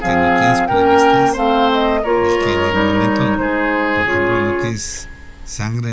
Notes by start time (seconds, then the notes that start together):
0.00 F3 C4 G#4 F5
0.66 A#3 C#4 A#4 G5
1.32 A3 C4 C5 F5
1.72 D#5
2.02 A#3 F4 A#4 C#5
2.39 G#3
2.70 G3 D#4
3.37 G#3 G#4 C5
4.04 C#3 F4 C#5